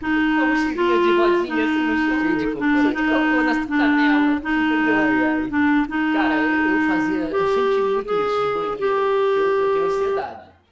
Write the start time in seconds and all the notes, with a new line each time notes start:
0.01 D#4
0.74 F4
1.47 D#4
2.57 D4
2.93 D#4
3.68 D4
4.41 D#4
5.49 D4
5.88 D#4
7.30 G4
8.05 G#4
8.78 G4